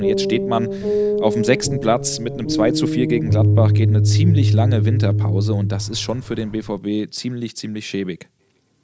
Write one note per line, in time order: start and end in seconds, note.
0.00 0.81 G3
0.81 1.63 G#3
1.64 2.44 C#3
2.44 3.26 D#3
3.28 5.74 G#2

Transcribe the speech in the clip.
Und jetzt steht man auf dem sechsten Platz mit einem 2 zu 4 gegen Gladbach, geht eine ziemlich lange Winterpause und das ist schon für den BVB ziemlich, ziemlich schäbig.